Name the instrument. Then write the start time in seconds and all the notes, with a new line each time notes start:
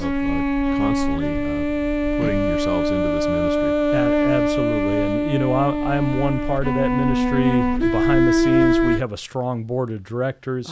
viola
0.00 C#4
1.20 D4
6.63 B3
7.81 E4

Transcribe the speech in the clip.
of, of uh, constantly uh, putting yourselves into this ministry. A- absolutely. And, you know, I, I'm one part of that ministry. Behind the scenes, we have a strong board of directors.